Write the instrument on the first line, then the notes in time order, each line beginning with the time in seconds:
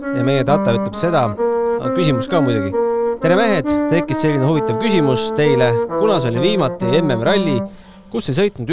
bassoon
0.00 C#4
0.46 G3
0.91 G#3
1.36 A#3
1.81 C4
2.26 C#4
2.71 A#3
3.20 C4
3.63 D4
4.07 D#4
4.53 A3
5.42 A#3
5.88 E3
6.33 F3
6.79 F#3
7.23 G3